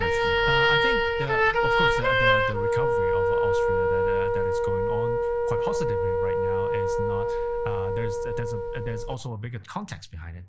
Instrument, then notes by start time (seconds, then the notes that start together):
oboe
0.00 A#4
1.28 A4
1.54 A#4
2.02 C5
2.53 A#4